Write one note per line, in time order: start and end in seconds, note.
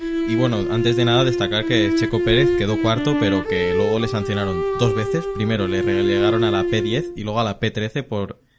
0.00 0.52 E4
0.52 1.58 F4
1.61 2.11 E4
2.11 2.65 F4
2.67 2.93 E4
2.94 3.44 D4
3.44 3.97 A4
3.98 5.57 G4
5.57 7.16 F4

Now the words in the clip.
Y bueno, antes de nada destacar que Checo Pérez quedó cuarto, pero que luego le sancionaron dos veces. Primero le relegaron a la P10 y luego a la P13 por